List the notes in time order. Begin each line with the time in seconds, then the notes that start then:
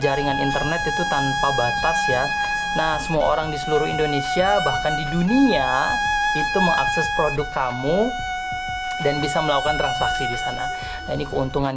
0.00 G#5
3.20 F#5
5.27 G#5
7.38 F#5